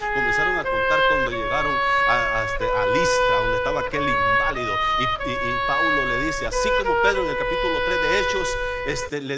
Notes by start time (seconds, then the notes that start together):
0.00 G#4
0.64 C5
1.30 C#5
2.59 B4
3.92 C#5
4.54 D#5
5.18 C#5
6.51 B4
6.84 A#4
7.13 B4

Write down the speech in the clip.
Comenzaron a contar cuando llegaron a, este, Listra, donde estaba aquel inválido. Y, Pablo le dice, así como Pedro en el capítulo 3 de Hechos, este, le